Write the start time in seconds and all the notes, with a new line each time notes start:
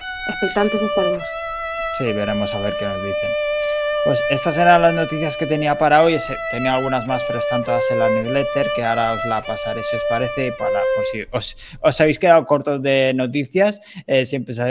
0.00 F#5
0.57 D5
1.19 E5
2.06 D5
5.90 E5
7.08 D5
7.65 C5
8.24 D5
8.83 E5
9.43 D5
10.58 C5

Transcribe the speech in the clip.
Expectantes estaremos. Sí, veremos a ver qué nos dicen. Pues estas eran las noticias que tenía para hoy. Tenía algunas más, pero están todas en la newsletter, que ahora os la pasaré si os parece, para, por si os, habéis quedado cortos de noticias, eh, siempre